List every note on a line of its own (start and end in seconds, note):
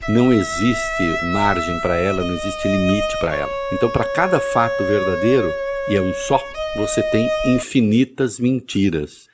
0.01 2.19 E5
2.19 3.28 D#5
3.30 6.54 C#5
6.54 7.63 D#5